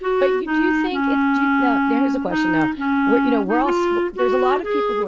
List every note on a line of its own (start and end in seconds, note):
0.00 0.43 F#4
0.43 0.89 D#4
0.91 2.27 C#4
2.27 2.73 D#4
2.77 3.46 C#4
3.46 3.63 D#4
3.63 4.10 F4
4.15 4.61 F#4
4.62 5.06 G#4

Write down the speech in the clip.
But you do you think it's do you, now here's a question though. We're you know we're all there's a lot of people who